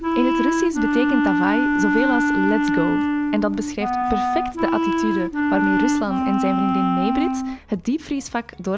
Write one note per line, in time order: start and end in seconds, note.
0.00 0.72 E4
0.72 3.76 D4
3.76 4.52 B3
4.54 5.30 E4
5.31 6.05 D4
6.05 7.57 C4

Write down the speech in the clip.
In het Russisch betekent Davai zoveel als let's go. En dat beschrijft perfect de attitude waarmee Ruslan en zijn vriendin Maybrit het diepvriesvak door